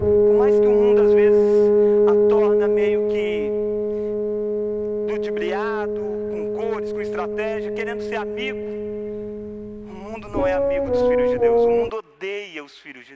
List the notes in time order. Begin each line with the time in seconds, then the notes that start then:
0.00 G#3
10.35 C#4
10.87 B3
11.37 A#3